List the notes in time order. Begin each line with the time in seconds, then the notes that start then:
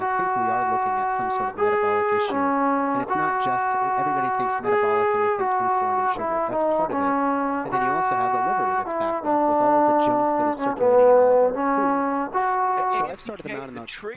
0.00 F#4
1.57 G#4
2.29 C#4
3.09 F#4
4.63 G#4
5.39 F#4
6.17 E4
6.51 D#4
6.91 C#4
7.72 F#4
8.85 E4
9.23 D4
10.57 C#4
10.77 B3
11.53 C#4
12.33 F#4